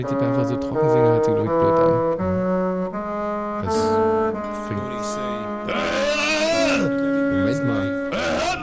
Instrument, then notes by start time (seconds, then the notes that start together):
bassoon
0.02 C#3
0.73 D#3
1.45 E3
2.17 F#3
2.91 G#3
3.64 A3
4.32 G#3
6.51 C#4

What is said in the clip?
ich das einfach so trocken singe, hört sich glaube ich blöd an. Es fängt. Moment mal. Hört